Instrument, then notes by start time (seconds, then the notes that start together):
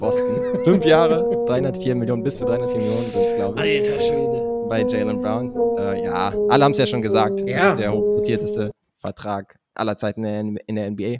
tuba
0.01 B3
0.79 A#3
1.55 F#3
2.39 B3
3.13 A#3
3.57 G#3
3.97 A#3
4.75 B3
5.55 A#3
6.31 G#3
7.07 G3
7.90 G#3